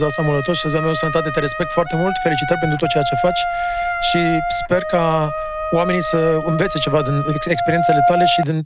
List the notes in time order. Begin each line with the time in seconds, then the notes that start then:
0.00 D#5
1.85 F#5
2.81 F5
4.69 D#5
7.51 F5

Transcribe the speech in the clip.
asta mult de tot și să-ți meu sănătate. Te respect foarte mult, felicitări pentru tot ceea ce faci și sper ca oamenii să învețe ceva din experiențele tale și din